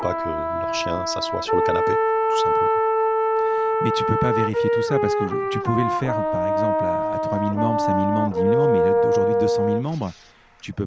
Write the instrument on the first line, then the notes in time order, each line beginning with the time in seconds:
trombone
0.00 E4
1.47 A4
4.53 A#4
4.90 G#4
5.29 G4
5.65 F4
6.06 D#4
7.55 D4
8.31 A#3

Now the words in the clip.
pas que leur chien s'assoie sur le canapé, tout simplement. Mais tu peux pas vérifier tout ça parce que tu pouvais le faire, par exemple, à, à 3000 membres, 5000 membres, 10 000 membres, mais aujourd'hui 200 000 membres, tu peux